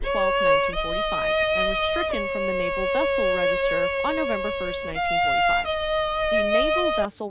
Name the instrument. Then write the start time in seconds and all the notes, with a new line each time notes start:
violin
0.04 C#5
0.72 D#5
2.11 C#5
4.94 F5
5.65 D#5